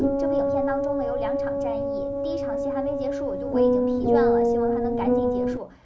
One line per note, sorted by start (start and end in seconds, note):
0.00 3.52 C#4
3.52 4.03 B3
4.04 5.04 A#3
5.04 5.55 B3